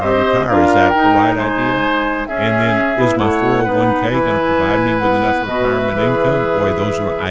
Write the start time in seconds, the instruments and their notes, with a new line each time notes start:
0.00 bassoon C4, clarinet G4, oboe C5, flute D#5
0.47 bassoon D4, clarinet F4, oboe A#4, flute F5
0.88 clarinet D#4, flute G5
0.95 bassoon D#4
1.37 bassoon G#3, oboe C5, flute G#5
2.26 bassoon C#4, clarinet C#4, oboe G#4, flute E5
2.97 bassoon B3, clarinet E4
3.17 bassoon A3, oboe C#5, flute F#5
3.63 bassoon B3, clarinet D#4, oboe B4
4.09 bassoon E3, clarinet E4, flute G#5
4.98 bassoon B3, flute F#5
5.45 bassoon B2, clarinet F#4, flute D#5
5.69 flute E5
5.91 bassoon E3, clarinet G#4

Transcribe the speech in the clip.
I retire. Is that the right idea? And then is my 401k going to provide me with enough retirement income? Boy, those are, I